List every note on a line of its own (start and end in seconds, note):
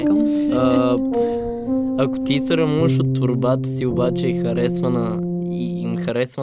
0.00 0.56 D4
0.56 1.11 C4
1.11 1.66 A#3
1.66 2.77 C4
2.78 3.89 C3
3.90 6.10 F3